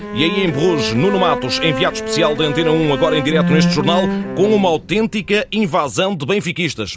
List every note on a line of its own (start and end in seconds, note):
0.00 0.47 G#3
0.49 0.95 A3
0.95 1.42 B3
1.42 1.89 C4
1.90 2.36 A3
2.36 2.83 B3
2.84 3.29 C4
3.29 3.76 F3
3.76 4.23 G3
4.23 4.70 C3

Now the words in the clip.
e aí em Bruges, Nuno Matos, enviado especial da Antena 1, agora em direto neste jornal, com uma autêntica invasão de benfiquistas.